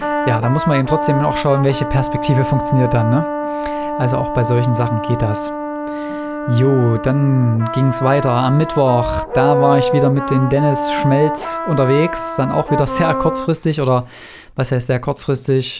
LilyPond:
\new Staff \with { instrumentName = "trombone" } { \time 4/4 \tempo 4 = 142 d'4 e'4 d'4. cis'8 | d'1~ | d'1~ | d'1~ |
d'2 e'2~ | e'4 dis'4 b2 | cis'4 d'2 e'4~ | e'2 d'8 c'4. | }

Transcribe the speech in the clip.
ja, da muss man eben trotzdem auch schauen, welche Perspektive funktioniert dann. Ne? Also auch bei solchen Sachen geht das. Jo, dann ging es weiter am Mittwoch. Da war ich wieder mit den Dennis Schmelz unterwegs. Dann auch wieder sehr kurzfristig oder was heißt sehr kurzfristig?